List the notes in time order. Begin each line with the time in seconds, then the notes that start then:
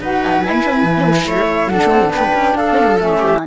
0.00 D#4 F#4 B4 F#5
0.41 E4 G#5
0.82 E3
1.25 A3 C#5 E5
1.68 D4 A4 F#5
1.90 C4
2.10 B3 B4 G5
2.34 C#4
2.54 D4 A4 F5
2.98 A3 C#4 E5
3.18 G4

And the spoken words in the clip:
呃，男生六十，女生五十五。为什么这么说呢？